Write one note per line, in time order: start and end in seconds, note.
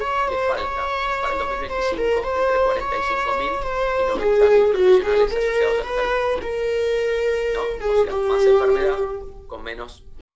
0.00 0.28 C#5
0.28 0.56 C5
0.57 1.68 C#5
1.68 1.96 C5
1.97 2.23 A#4
2.23 2.79 C5
2.80 3.62 C#5
3.62 4.17 C5
4.19 4.73 G#4
4.73 5.01 F#4
5.02 5.30 G#4
5.31 5.83 A#4
5.83 6.39 B4
6.41 7.80 A#4
7.80 8.08 G#4
8.10 9.21 G4